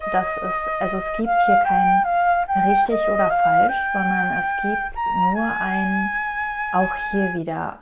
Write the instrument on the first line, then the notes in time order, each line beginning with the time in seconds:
flute
0.00 D#5
1.23 F5
1.64 G5
2.04 F5
2.47 G5
2.89 D#5
3.30 F5
3.68 G5
4.95 A#5
5.34 G#5